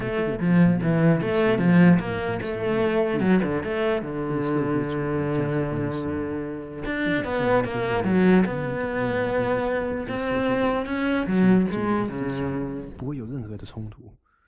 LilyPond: \new Staff \with { instrumentName = "cello" } { \time 4/4 \tempo 4 = 149 a4 f4 e4 a4 | f4 ais4 a2 | fis8 d8 a4 d2~ | d1~ |
d4 d'4 b4 ais4 | fis4 b2.~ | b4 c'2 cis'4 | fis4 gis4 cis2 | }